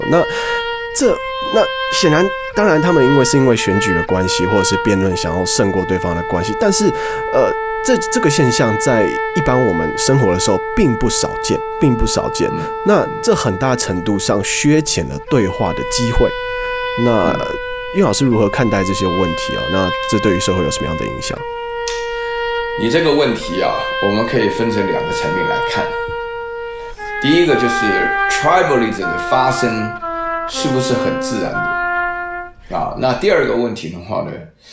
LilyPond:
\new Staff \with { instrumentName = "oboe" } { \time 4/4 \tempo 4 = 59 ais'4 c''4. ais'4 a'8 | ais'4 a'2.~ | a'1~ | a'2. b'4~ |
b'2 c''2~ | c''4 ais'2 c''4 | ais'2~ ais'8 gis'8 g'4~ | g'8 f'4 e'8 c'4 f'4 | }